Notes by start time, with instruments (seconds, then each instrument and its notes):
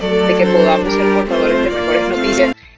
0.00 cello F#3, viola A3, violin A4 D5
0.43 viola D4, violin C5
0.83 cello G3, violin G4 A#4
1.26 cello A3, viola C4, violin F4 C5
1.68 cello A#3, viola A#3, violin D5
2.10 cello A3, viola C4, violin F5